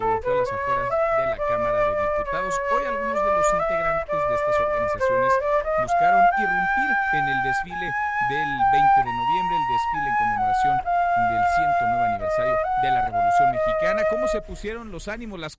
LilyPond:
\new Staff \with { instrumentName = "flute" } { \time 4/4 \tempo 4 = 133 a'8 b'8 cis''4 e''4 d''4~ | d''4 cis''2 d''4 | e''4 d''2 c''4 | d''8 dis''8 f''4 g''2~ |
g''4 gis''2 g''4 | ais''2 gis''4 fis''4 | f''2. dis''4 | fis''4 f''4 dis''2 | }